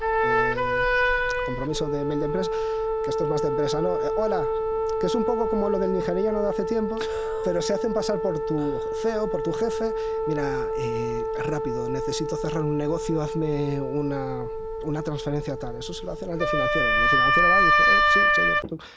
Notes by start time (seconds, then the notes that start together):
0.00 A4
0.56 B4
1.68 A4
16.39 D5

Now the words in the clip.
eh, compromiso de mail de empresa, que esto es más de empresa, ¿no? Eh, hola, que es un poco como lo del nigeriano de hace tiempo, pero se hacen pasar por tu CEO, por tu jefe. Mira, eh, rápido, necesito cerrar un negocio, hazme una, una transferencia tal. Eso se lo hacen al de financiero. El de financiero va y dice, "Eh, sí, señor. Tú".